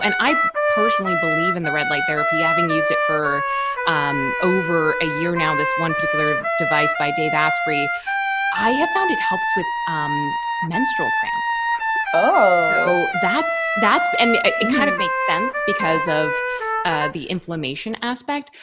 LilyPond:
\new Staff \with { instrumentName = "trumpet" } { \time 4/4 \tempo 4 = 112 fis''8 e''8 d''4 e''4 fis''4 | e''4 d''4 cis''4 b'4~ | b'2 c''4 d''4 | e''4 f''2 g''4 |
a''2 ais''2 | a''4 ais''4 a''8 g''8 f''4 | g''8 f''8 e''4 f''4 e''8 d''8 | c''4 d''8 c''8 b'4 a'8 b'16 c''16 | }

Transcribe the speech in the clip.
And I personally believe in the red light therapy, having used it for um, over a year now. This one particular device by Dave Asprey, I have found it helps with um, menstrual cramps. Oh, so that's that's and it, it kind of mm. makes sense because of uh, the inflammation aspect.